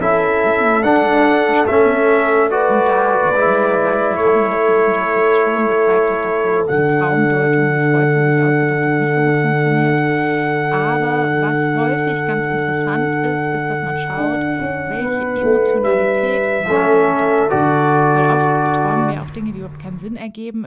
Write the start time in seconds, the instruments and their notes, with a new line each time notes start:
0.00 tuba C#4, trombone E4, horn A4, trumpet E5
0.82 tuba D4, trombone D4, trumpet F#5
1.67 tuba A3, trombone C#4, trumpet E5
2.50 trombone F#4, horn B4, trumpet D5
3.33 tuba G#3, trombone E4
4.16 tuba A3, horn A4, trumpet C#5
6.67 tuba D3, trombone D4, trumpet F#5
14.17 tuba D4
14.60 tuba C#4
14.99 tuba B3, horn B4
15.43 tuba A3
15.82 tuba G3, trumpet E5
16.67 tuba A3, trombone C#4, horn A4
17.49 tuba D3, trombone F#4, trumpet D5